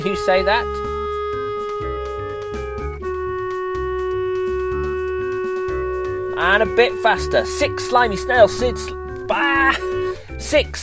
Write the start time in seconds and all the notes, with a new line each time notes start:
0.00 G#4
3.00 F#4
9.35 E4
9.76 F#4